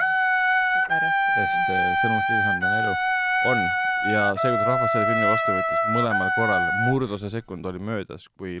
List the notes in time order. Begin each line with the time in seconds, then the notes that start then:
0.00 F#5
0.89 G5
2.60 F#5
4.35 E5
6.09 F#5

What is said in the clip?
jube raske. sest äh, Sõnumite isand on elu. on ja see, kuidas rahvas selle filmi vastu võttis, mõlemal korral murdose sekund oli möödas, kui